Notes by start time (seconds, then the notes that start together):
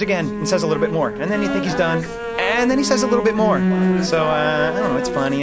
0.02 G#3
1.32 C#4
1.69 B3
2.05 A#3
2.69 G#3
3.38 F#3
4.05 B3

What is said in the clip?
again and says a little bit more, and then you think he's done, and then he says a little bit more. So uh, I don't know. It's funny,